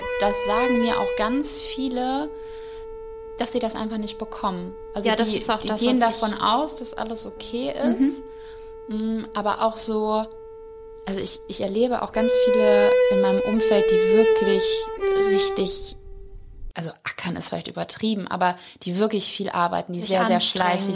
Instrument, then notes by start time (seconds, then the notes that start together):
violin
0.00 B4
1.42 A4
12.14 B4
13.55 A4
14.98 G4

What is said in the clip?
das sagen mir auch ganz viele, dass sie das einfach nicht bekommen. Also ja, das die, ist auch die das, gehen davon aus, dass alles okay ist. Mhm. Aber auch so, also ich, ich erlebe auch ganz viele in meinem Umfeld, die wirklich richtig, also ackern ist vielleicht übertrieben, aber die wirklich viel arbeiten, die Sich sehr, sehr schleißig